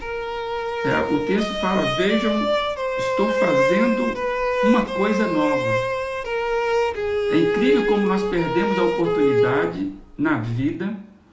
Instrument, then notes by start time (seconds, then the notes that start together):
violin
0.00 A#4
1.37 D#5
2.08 D5
2.76 C5
4.14 B4
4.86 C5
6.24 A#4
6.94 G#4
8.36 A#4
9.03 G#4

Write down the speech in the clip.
É, o texto fala: Vejam, estou fazendo uma coisa nova. É incrível como nós perdemos a oportunidade na vida